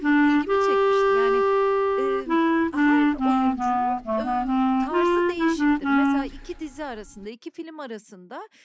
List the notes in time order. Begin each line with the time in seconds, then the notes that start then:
0.00 D4
0.46 G4
2.26 E4
2.72 D4
3.16 C4
3.55 B3
4.04 A3
4.23 B3
4.44 C4
4.90 F4
5.36 E4
5.55 D4
5.81 C#4